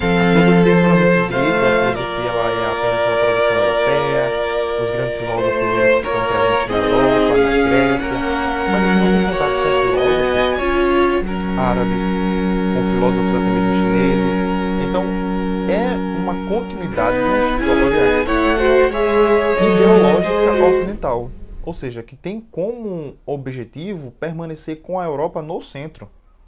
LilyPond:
<<
  \new Staff \with { instrumentName = "violin" } { \time 4/4 \tempo 4 = 92 f''4 c''4 f''4 d''4~ | d''1~ | d''16 c''4 cis''4 dis''4 f''8.~ | f''16 fis''2. gis''8.~ |
gis''8. fis''2.~ fis''16~ | fis''1~ | fis''2. gis''4 | fis''4 e''4 dis''2 | }
  \new Staff \with { instrumentName = "violin" } { \time 4/4 a'2 c''4 ais'4~ | ais'1~ | ais'16 c''4 ais'4 gis'4.~ gis'16~ | gis'16 ais'2 cis''4 dis''8.~ |
dis''16 cis''4 ais'2~ ais'8.~ | ais'1~ | ais'2 b'4 gis'4 | cis''8 c''8 cis''2 c''4 | }
  \new Staff \with { instrumentName = "viola" } { \time 4/4 c'4 f'2.~ | f'1~ | f'2~ f'16 dis'4 cis'8.~ | cis'2~ cis'16 fis'4.~ fis'16~ |
fis'16 f'4 cis'2~ cis'8.~ | cis'1~ | cis'2 dis'4 e'8 dis'8 | e'8 fis'8 gis'4 a'4 gis'8 fis'8 | }
  \new Staff \with { instrumentName = "cello" } { \time 4/4 f2 a4 ais4~ | ais1~ | ais16 a4 ais4 c'4 cis'8.~ | cis'16 ais4 fis4 ais4 b8.~ |
b16 cis'4 fis2~ fis8.~ | fis1~ | fis2 b4 cis'8 b8 | a4 gis4 fis4 gis4 | }
>>